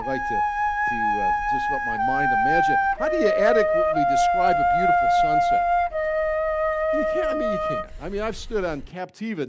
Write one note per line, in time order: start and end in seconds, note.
0.00 1.97 G#5
1.97 2.95 G5
2.97 3.93 D#5
3.93 5.90 F5
5.91 7.87 D#5